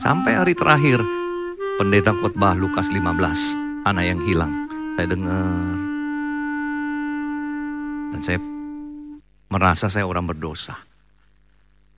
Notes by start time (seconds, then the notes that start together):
0.00 C4
0.54 F4
1.57 G4
2.07 F4
2.33 D#4
2.57 D4
3.89 D#4
4.14 F4
4.40 D4
4.66 D#4
5.16 D4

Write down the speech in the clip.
Sampai hari terakhir, pendeta khotbah Lukas 15, anak yang hilang. Saya dengar. Dan saya merasa saya orang berdosa.